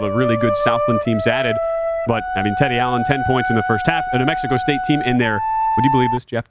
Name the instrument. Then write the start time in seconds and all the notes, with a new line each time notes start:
flute
0.00 D5
1.04 E5
2.06 F#5
5.19 A5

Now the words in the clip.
the really good Southland teams added? But, I mean, Teddy Allen, 10 points in the first half, a New Mexico State team in their, would you believe this, Jeff?